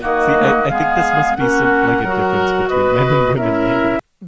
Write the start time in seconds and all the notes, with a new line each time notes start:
0.00 D#3 A#3 F#4 D#5
0.68 G#3 B3 G#4 F5
1.35 A#3 C#4 F#4 F#5
2.02 F#3 F#4 A#4
2.68 B3 B4 D#5
3.35 C#4 E4 A#4 E5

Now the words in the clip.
See, No. I, I think this must be some like a difference between men and women. Maybe